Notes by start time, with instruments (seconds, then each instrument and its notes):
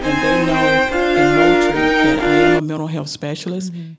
0.00 cello C4, viola D#4, violin C5 G#5
0.49 violin G5
0.89 cello D4, viola F4, violin F5
1.33 violin A#4
1.73 cello D#4, viola D#4, violin G5
2.20 cello D4, viola F4, violin F5